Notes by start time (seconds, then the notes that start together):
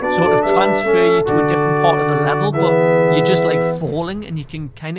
0.00 B3 D4 F#4 D5
0.23 A3
0.42 G3 B4 E5
0.83 A3 C#4 A4
1.25 D3 F#4 D5
2.51 E3 B3 G#4 E5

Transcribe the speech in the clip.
sort of transfer you to a different part of the level but you're just like falling and you can kind